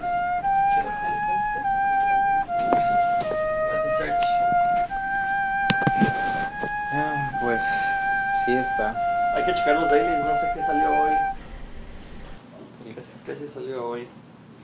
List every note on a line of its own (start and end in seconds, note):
0.00 0.41 F5
0.42 0.82 G5
0.83 1.63 G#5
1.63 2.44 G5
2.47 3.22 F5
3.22 4.03 D#5
4.06 4.87 F5
4.89 6.49 G5
6.49 7.30 G#5
7.31 8.93 G5
8.93 10.55 F5
10.56 11.37 G5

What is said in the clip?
Sale tantito. Gracias, Search. Ah, pues sí está. Hay que checar los dailies, no sé qué salió hoy. ¿Qué, sí salió hoy?